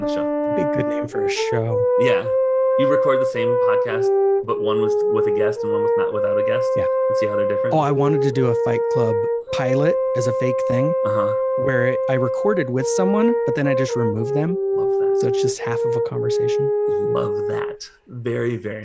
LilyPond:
\new Staff \with { instrumentName = "horn" } { \time 4/4 \tempo 4 = 108 d'2 g'8 a'8 b'4 | c''2 b'4 g'4 | gis'2 ais'4 c''4~ | c''2 gis'4 ais'4~ |
ais'4 c''2.~ | c''2. ais'4~ | ais'8 c''8 ais'8 gis'8 g'2 | ais'4 gis'2. | }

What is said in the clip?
the show. That'd be a good name for a show. Yeah, you record the same podcast, but one was with a guest and one was not without a guest. Yeah. and see how they're different. Oh, I wanted to do a Fight Club pilot as a fake thing uh huh. where I recorded with someone, but then I just removed them. Love that. So it's just half of a conversation. Love that. Very very